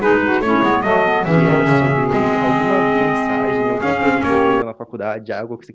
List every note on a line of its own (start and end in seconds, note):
0.00 0.40 G#3
0.00 0.43 D#4
0.00 0.21 G#4
0.00 0.41 B4
0.22 0.43 F#4
0.40 0.61 A3
0.40 0.62 C#4
0.40 0.82 E4
0.40 0.82 C#5
0.62 0.83 G#3
0.62 0.83 B3
0.82 1.25 F#3
0.82 1.04 A3
0.82 1.24 A4
0.82 1.24 D#5
1.05 1.26 B3
1.24 1.47 E3
1.24 2.10 C#4
1.24 4.22 G#4
1.24 2.09 E5
1.48 1.68 D#3
1.68 2.10 C#3
2.10 3.82 G#3
2.10 3.79 C4
2.10 3.81 D#5
3.81 4.62 C#4
3.81 4.00 C#4
3.81 4.23 F5
4.00 4.21 C4
4.23 4.62 A#3
4.23 4.62 G4
4.23 4.62 C#5